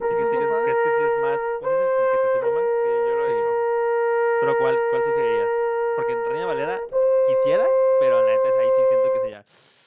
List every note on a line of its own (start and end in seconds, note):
0.00 1.63 A#4
1.63 2.43 C5
2.43 6.88 A#4
6.92 9.33 C5